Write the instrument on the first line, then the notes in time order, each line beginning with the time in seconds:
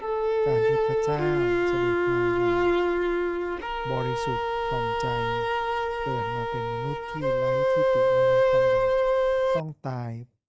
violin
0.00 A4
1.18 F4
3.61 A#4
7.21 C5